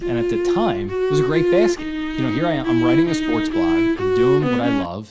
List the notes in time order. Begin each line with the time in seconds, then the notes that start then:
0.01 F4
0.88 F#4
1.31 F4
1.78 D#4
2.64 E4
3.06 D#4
3.52 E4
3.98 F#4
4.42 B3
4.61 C#4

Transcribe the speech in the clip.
And at the time, it was a great basket you know, here I am, I'm writing a sports blog. I'm doing what I love.